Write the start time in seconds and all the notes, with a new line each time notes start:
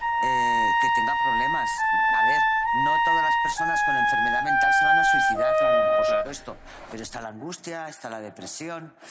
0.00 A#5
1.77 A5
2.64 A#5
3.55 G#5
4.45 G5
5.34 D#5